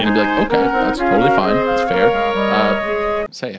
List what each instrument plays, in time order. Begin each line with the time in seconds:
0.00 bassoon G#3, clarinet D#4, oboe C5, flute G#5
0.48 bassoon A#3, clarinet C#4, oboe A#4, flute F#5
0.72 bassoon C4, clarinet D#4
0.95 bassoon C#4, clarinet F4, oboe G#4, flute F5
1.19 clarinet F#4, oboe A#4
1.41 bassoon C4, clarinet G#4, oboe C5, flute D#5
1.65 flute F5
1.86 bassoon A#3, clarinet A#4, oboe C#5
2.12 bassoon G#3
2.33 bassoon G3, flute D#5
2.80 bassoon G#3, clarinet G#4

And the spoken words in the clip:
Yep. gonna be like, okay, that's totally fine. That's fair. Uh, say,